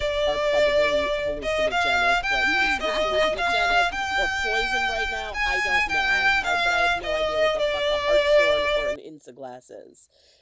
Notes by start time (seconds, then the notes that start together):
0.00 D5
1.42 D#5
1.70 F5
2.23 G5
2.79 D#5
3.37 F5
3.91 G5
5.33 G#5
5.89 G5
6.43 F5
7.03 D#5
7.58 D5